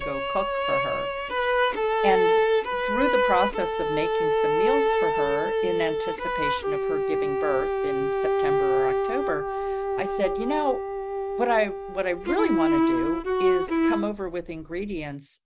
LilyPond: \new Staff \with { instrumentName = "violin" } { \time 4/4 \tempo 4 = 136 cis''2. b'4 | a'2 b'2 | a'1~ | a'2 b'4 g'4~ |
g'1~ | g'1~ | g'2.~ g'8. f'16 | e'2 fis'4 e'4 | }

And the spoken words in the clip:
go cook for her? And through the process of making some meals for her in anticipation of her giving birth in September or October, I said, you know, what I what I really want to do is come over with ingredients